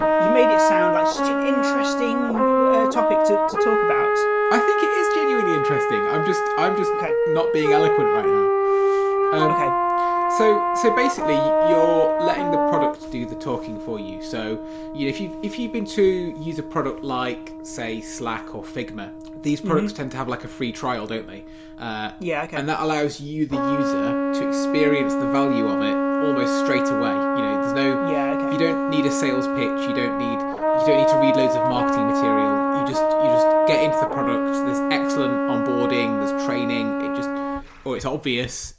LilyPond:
\new Staff \with { instrumentName = "trombone" } { \time 4/4 \tempo 4 = 51 dis'4 cis'4 c'8 dis'8 gis'4~ | gis'2 ais'8 gis'8 g'4 | f'4. dis'4 d'8 dis'4~ | dis'1~ |
dis'1 | cis'1~ | cis'2 dis'4 cis'4 | dis'4 cis'2. | }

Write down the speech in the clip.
you made it sound like such an interesting uh, topic to, to talk about. I think it is genuinely interesting. I'm just I'm just Okay. not being eloquent right now. Okay. So so basically, you're letting the product do the talking for you. So you know, if you if you've been to use a product like say Slack or Figma, these products tend to have like a free trial, don't they? Uh, Yeah. Okay. and that allows you, the user, to experience the value of it almost straight away. You know, there's no Yeah, okay. You don't need a sales pitch. You don't need you don't need to read loads of marketing material. You just you just get into the product. There's excellent onboarding. There's training. It just or it's obvious.